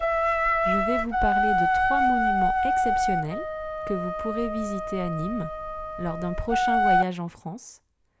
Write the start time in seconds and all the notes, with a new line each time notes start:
0.00 E5
1.10 F#5
3.24 D#5
6.49 F#5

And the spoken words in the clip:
Je vais vous parler de trois monuments exceptionnels que vous pourrez visiter à Nîmes lors d'un prochain voyage en France